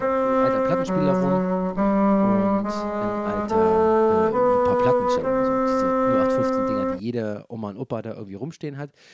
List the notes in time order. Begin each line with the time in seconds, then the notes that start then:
0.00 C4
0.87 F#3
1.76 G3
2.62 G#3
3.48 A3
4.31 B3
5.23 C4